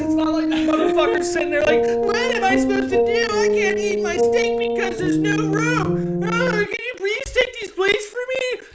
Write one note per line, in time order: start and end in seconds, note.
0.00 0.80 D#4
0.80 1.64 F4
1.66 2.49 A#3
2.49 2.91 C4
2.91 3.30 A#3
3.30 4.13 G#3
4.15 4.98 A#3
4.98 5.82 D#3
5.83 6.66 F3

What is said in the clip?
It's not like this motherfucker's sitting there like, what am I supposed to do? I can't eat my steak because there's no room. Oh, can you please take these plates for me?